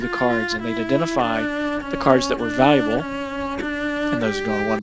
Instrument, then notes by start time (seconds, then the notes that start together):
cello
0.01 F4
0.59 E4
1.21 D4
1.81 C#4
2.39 D4
2.99 C#4
3.61 D4
4.21 G4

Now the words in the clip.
the cards, and they'd identify the cards that were valuable, and those would go in one